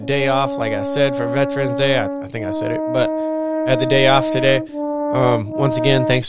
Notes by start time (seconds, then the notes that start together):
0.00 C#4
2.33 D#4
4.67 D4
5.43 D#4